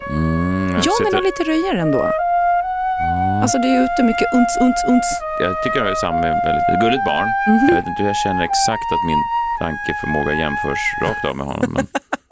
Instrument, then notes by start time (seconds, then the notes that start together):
flute
0.00 C#5
1.77 D#5
2.18 F5
2.61 F#5
3.46 F5
5.19 D#5
6.09 F5
6.94 G5
7.83 G#5
8.48 G5
8.70 A#5
9.57 G#5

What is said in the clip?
Mm, Jag är nog lite röjare ändå. Ja. Alltså du är ute mycket uns, uns, uns. Jag tycker att Sam är ett väldigt gulligt barn. Mhm. Jag vet inte hur jag känner exakt att min tankeförmåga jämförs rakt av med honom, men